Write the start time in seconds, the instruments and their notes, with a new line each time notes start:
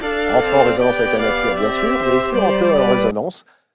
0.00 cello D4, viola A4, violin D5 F5
0.41 cello C4
0.76 cello B3, viola G4, violin G5
1.19 violin F5
1.56 cello C4, violin E5
1.98 violin C5
2.32 cello G3, violin D5
2.76 violin B4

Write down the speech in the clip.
rentrer en résonance avec la nature, bien sûr, mais aussi rentrer en résonance